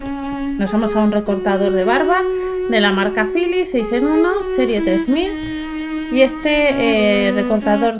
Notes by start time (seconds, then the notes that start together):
0.00 C#4
0.65 G#4
1.26 F#4
3.79 G#4
4.39 F#4
4.77 E4
5.06 D#4
6.64 C#4
6.95 B3
7.61 C#4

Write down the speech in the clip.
Nos vamos a un recortador de barba de la marca Philips 6 en 1, serie 3000. Y este eh, recortador